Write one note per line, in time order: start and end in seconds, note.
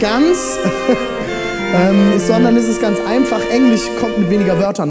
0.00 0.93 C4
0.00 1.23 G4
0.00 1.55 C5
0.00 1.27 D#5
0.93 1.24 A#3
1.23 1.56 A3
1.23 4.64 F4
1.23 1.88 F5
1.56 1.89 G3
1.56 1.87 A#4
1.88 2.18 A3
1.88 2.19 C5
1.88 2.18 D#5
2.18 2.49 F3
2.18 2.50 A4
2.18 4.66 D5
2.50 4.33 A#3
2.50 4.35 A#4
4.33 4.64 B3
4.33 4.66 G#4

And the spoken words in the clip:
ganz, ähm, sondern es ist ganz einfach, Englisch kommt mit weniger Wörtern